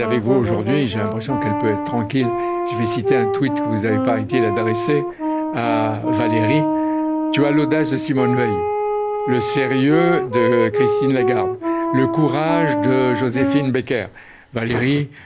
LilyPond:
\new Staff \with { instrumentName = "saxophone" } { \time 4/4 \tempo 4 = 140 a8 g8 f8 g8 a4 d'4~ | d'4 f'2 g'4 | d'4 c'4 f'2 | dis'4 d'4 dis'2~ |
dis'2. gis'4~ | gis'2. fis'4 | b'4 gis'4 fis'4 e'4~ | e'4 d'2 cis'4 | }